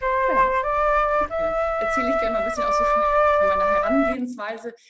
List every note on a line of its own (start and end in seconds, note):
0.01 0.63 C5
0.63 1.27 D5
1.29 2.56 E5
2.56 3.82 D5
3.82 4.14 E5